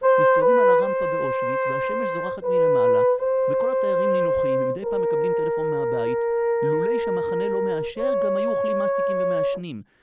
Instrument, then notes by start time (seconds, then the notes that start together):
horn
0.01 C5
0.41 B4
0.80 C5
2.42 B4
3.19 C5
4.82 A#4
7.96 C#5